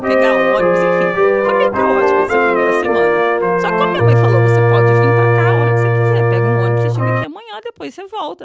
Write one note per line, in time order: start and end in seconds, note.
0.00 0.57 C4
0.00 0.59 G4
0.00 1.16 C5
0.00 0.58 D#5
0.58 1.15 F3
0.58 1.14 G#4
0.58 1.72 D5
1.14 1.72 G3
1.14 1.43 G4
1.14 1.73 B4
1.44 1.72 F4
1.72 1.99 C4
1.72 1.99 D#4
1.72 2.30 G4
1.72 2.29 C5
1.99 2.27 A#3
1.99 2.28 D4
2.27 2.84 A3
2.27 2.85 C4
2.27 7.24 F4
2.27 2.55 F5
2.55 2.83 D#5
2.83 3.67 A#3
2.83 3.41 A#3
2.83 3.40 D5
3.41 3.98 F3
3.41 3.97 C5
3.67 3.95 A3
3.97 7.24 A#2
3.97 6.94 A#3
3.97 6.94 D5
6.97 7.24 C4
6.97 7.24 D#5